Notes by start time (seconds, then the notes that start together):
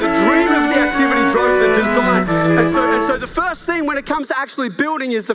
0.00 C#4 E4 A4 E5
0.45 D4 F#5
0.70 B4
0.92 A#3 C#4 C#5
1.34 B3 F#4 B4 D5
1.59 A3
1.80 G#3 B3 E5
2.03 F#3
2.26 E3 E4 A4 D5
2.48 G#4
2.72 A3 A4 C#5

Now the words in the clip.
The dream of the activity drove the design. And so, and so the first thing when it comes to actually building is the